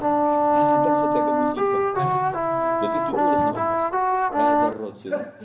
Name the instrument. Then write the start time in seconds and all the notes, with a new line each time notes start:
trombone
0.00 D4
1.56 G4
1.94 F#4
2.34 E4
3.15 D4
3.55 E4
3.92 F#4
4.32 D4